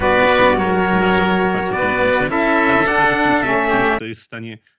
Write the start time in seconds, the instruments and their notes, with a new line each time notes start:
0.00 cello B3, saxophone F#4, oboe B4, trumpet D5
0.57 cello F#3, oboe A#4, trumpet C#5
1.72 cello B3, oboe B4, trumpet D5
2.27 cello C#4, saxophone E4, oboe A4, trumpet E5
2.83 saxophone D4, cello D4, trumpet F#5
3.42 cello A3, saxophone C#4, trumpet E5
3.68 oboe G4